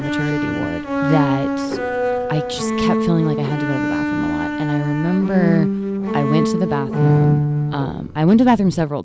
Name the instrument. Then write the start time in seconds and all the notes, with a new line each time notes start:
double bass
0.00 D4
0.84 C#4
1.74 B3
2.58 A3
3.48 D4
5.21 G3
6.07 A3
6.94 D3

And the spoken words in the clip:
maternity ward that i just kept feeling like i had to go to the bathroom a lot and i remember i went to the bathroom um, i went to the bathroom several